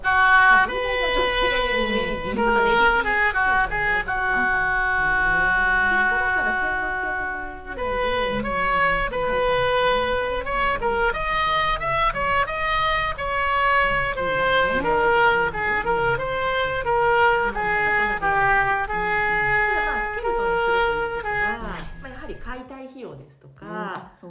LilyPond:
\new Staff \with { instrumentName = "oboe" } { \time 4/4 \tempo 4 = 89 fis'4 b'2~ b'8 ais'8~ | ais'8 gis'8 fis'8 gis'8 fis'2~ | fis'2.~ fis'8 b'8~ | b'8 cis''4 b'2 cis''8 |
ais'8 dis''4 e''8 cis''8 dis''4 cis''8~ | cis''4 c''4 ais'4 gis'8 ais'8 | c''4 ais'4 gis'4 g'4 | gis'2 ais'4. gis'8 | }